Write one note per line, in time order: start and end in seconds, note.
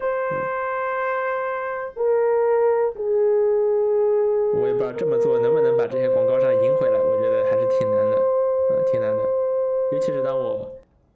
0.00 1.94 C5
1.96 2.95 A#4
2.95 4.92 G#4
4.92 5.90 A#4
5.90 10.82 C5